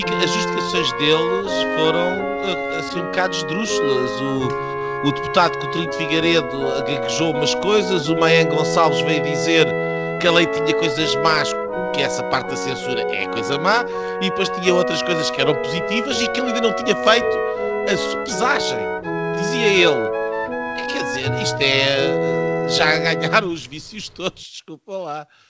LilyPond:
<<
  \new Staff \with { instrumentName = "trumpet" } { \time 4/4 \tempo 4 = 82 c''4 cis''4 dis''8 fis''8 f''4 | dis''2 cis''2~ | cis''4 fis''2 e''4~ | e''1 |
fis''2. cis''4 | dis''4 e''4 fis''8 e''8 dis''4 | e''4 fis''4 gis''4 fis''8 gis''16 a''16 | gis''4 fis''8 e''2~ e''8 | }
  \new Staff \with { instrumentName = "horn" } { \time 4/4 a'4 ais'4 gis'2 | ais'4 gis'2.~ | gis'4 cis''4 b'8 a'8 gis'4~ | gis'2 a'4 b'4~ |
b'4 ais'8 gis'8 ais'2 | b'2 cis''4 b'4~ | b'4 a'4 gis'4 cis''4 | b'4 a'8 gis'2~ gis'8 | }
  \new Staff \with { instrumentName = "trombone" } { \time 4/4 f'2 dis'4 cis'4~ | cis'4 c'4 f'2 | e'2 dis'4 b4~ | b2 cis'4 e'4 |
dis'4 cis'8 b8 cis'4 fis'4~ | fis'4 gis'4 fis'2 | b8 cis'8 dis'4 e'2~ | e'8 cis'8 dis'4 b2 | }
  \new Staff \with { instrumentName = "tuba" } { \time 4/4 f4 ais4 c'4 cis'4 | fis4 gis4 cis2 | cis'8 b8 ais4 b4 e4~ | e2 a4 gis4 |
fis1 | b4 ais8 gis8 ais4 b8 a8 | gis4 fis4 e4 a4 | b4 b,4 e2 | }
>>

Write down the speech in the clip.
As justificações deles foram assim um bocado esdrúxulas. O, o deputado Coutinho de Figueiredo gaguejou umas coisas, o Mayan Gonçalves veio dizer que a lei tinha coisas más, que essa parte da censura é coisa má, e depois tinha outras coisas que eram positivas e que ele ainda não tinha feito a supesagem. Dizia ele, quer dizer, isto é eh, já ganhar os vícios todos, desculpa lá.